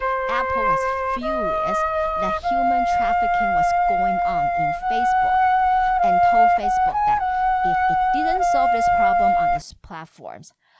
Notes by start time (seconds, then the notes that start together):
0.00 C5
1.20 D#5
2.42 F5
4.79 F#5
5.98 F5
6.60 F#5
6.92 G#5
7.18 F#5
8.38 F5